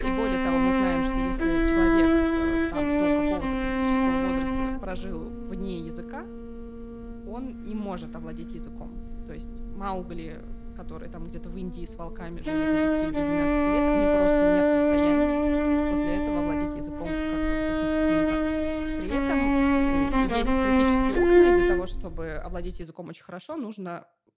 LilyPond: \new Staff \with { instrumentName = "viola" } { \time 4/4 \tempo 4 = 88 c'2 e'2 | d'4 c'2 ais4~ | ais1~ | ais1~ |
ais2~ ais16 dis'4 d'8.~ | d'1~ | d'4 dis'2. | cis'4. c'16 ais16 c'4 f'4 | }